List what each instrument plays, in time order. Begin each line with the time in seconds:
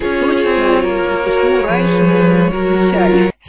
0.00 cello C#4, viola F4, violin G#4 C#5
0.44 cello C4
0.82 cello A#3, violin A#4
1.23 viola F#4
1.64 cello F3, viola G#4, violin B4
2.51 cello F#3, viola F#4, violin A#4
2.94 viola F4